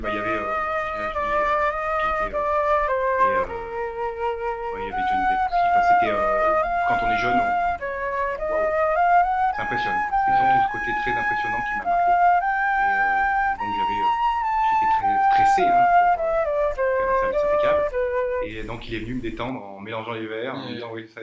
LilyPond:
\new Staff \with { instrumentName = "flute" } { \time 4/4 \tempo 4 = 104 dis''2 d''4 dis''4 | d''4 c''4 ais'2~ | ais'8 fis''4 f''4 dis''4 f''8~ | f''4. cis''4 dis''4 f''8 |
fis''8 gis''4 g''4 gis''4.~ | gis''8 f''4 g''2 ais''8~ | ais''4 a''4 g''4 f''4 | e''8 d''8 c''4 d''4 b'4 | }